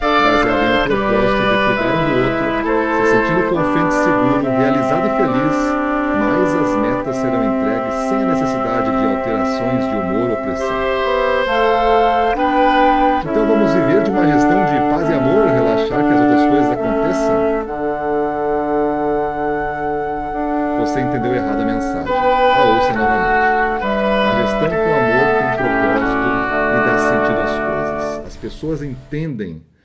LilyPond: <<
  \new Staff \with { instrumentName = "flute" } { \time 4/4 \tempo 4 = 68 f''4 d''4 e''4 c''4 | d''4 e''4 d''2 | e''1~ | e''4 f''4 g''4 e''4 |
fis''4 e''4 fis''4 e''4 | fis''1~ | fis''4 g''4 fis''4 e''4~ | e''4. d''2~ d''8 | }
  \new Staff \with { instrumentName = "oboe" } { \time 4/4 d''8 c''8 b'2 a'4 | g'1~ | g'1 | c''2 b'4 a'4~ |
a'1~ | a'1~ | a'4 b'4 fis'4 b'4 | a'4 g'8 fis'2~ fis'8 | }
  \new Staff \with { instrumentName = "clarinet" } { \time 4/4 a'4 g'4 e'2 | d'4 c'4 d'2 | c'1 | g'4 a'4 d'4 e'4 |
d'4 cis'4 d'4 cis'4 | d'1~ | d'1~ | d'8 b8 cis'4 a2 | }
  \new Staff \with { instrumentName = "bassoon" } { \time 4/4 d'4 g4 gis4 a4 | b4 c'2 b4 | c'1~ | c'8 b8 a4 b4 cis'4 |
d'4 a4 d'4 a4 | d2. d'4 | cis'4 b4 a4 g4 | a4 a,4 d2 | }
>>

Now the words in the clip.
baseada em um propósito de cuidar um do outro, se sentindo confiante, seguro, realizado e feliz, mais as metas serão entregues sem a necessidade de alterações de humor ou pressão. Então vamos viver de uma gestão de paz e amor, relaxar que as outras coisas aconteçam? Você entendeu errado a mensagem. A ouça novamente. A gestão com amor tem propósito e dá sentido às coisas. As pessoas entendem